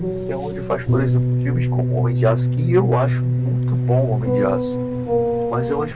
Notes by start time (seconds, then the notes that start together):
0.00 F#3
0.87 B2
4.24 B3
5.06 A#3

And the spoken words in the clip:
que é onde faz, por exemplo, filmes como Homem de Aço, que eu acho muito bom Homem de Aço. Mas é onde